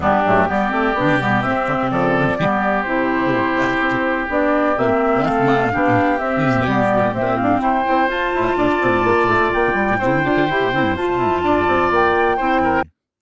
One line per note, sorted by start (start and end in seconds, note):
0.00 0.25 G3
0.00 0.23 B3
0.00 0.48 D4
0.00 0.50 G4
0.25 0.49 F#3
0.25 0.47 A3
0.47 0.72 G3
0.47 0.70 B3
0.47 1.91 G4
0.47 1.42 D5
0.70 0.94 A3
0.70 0.94 C4
0.94 1.17 B3
0.94 1.19 D4
1.19 1.43 G3
1.19 1.43 B3
1.42 1.90 C4
1.42 2.39 C4
1.42 1.89 E5
1.90 2.38 F3
1.90 2.37 A4
1.90 2.83 D5
2.37 2.85 G3
2.37 2.86 B3
2.37 5.23 G4
2.83 3.80 C3
2.83 4.28 E4
2.83 4.25 C5
3.80 4.27 C4
4.28 4.76 B3
4.28 4.76 D4
4.28 4.78 D5
4.77 5.24 A#3
4.77 5.71 C4
4.77 5.25 E5
5.24 5.71 A3
5.24 5.71 A4
5.24 6.17 F5
5.71 6.19 B3
5.71 6.18 D4
5.71 7.62 G4
6.17 6.66 C4
6.17 6.67 C4
6.17 6.65 E5
6.66 7.12 G3
6.66 7.14 B3
6.66 7.13 D5
7.12 7.36 C4
7.12 7.85 C4
7.12 7.36 E5
7.36 7.60 D4
7.36 7.60 F5
7.60 7.84 E4
7.60 8.57 C5
7.60 8.09 G5
7.85 8.08 C4
7.85 8.07 E4
8.07 9.98 F4
8.07 8.31 F4
8.07 9.53 A5
8.34 8.56 E4
8.56 8.80 D4
8.56 9.98 D5
8.81 9.03 C4
9.03 9.27 A#3
9.28 9.52 A3
9.53 9.73 A#3
9.53 10.96 G5
9.73 9.97 G3
9.98 10.23 C4
9.98 10.24 E4
9.98 11.41 C5
10.24 10.47 D4
10.24 10.47 F4
10.49 10.73 E4
10.49 10.72 G4
10.72 10.95 C4
10.72 10.96 E4
10.95 11.18 F4
10.95 12.37 F4
10.95 11.91 A5
11.18 11.42 E4
11.42 11.66 D4
11.42 12.36 D5
11.67 11.90 C4
11.90 12.38 A#3
11.90 12.83 G5
12.36 12.83 C4
12.36 12.83 E4
12.36 12.60 C5
12.63 12.83 A#4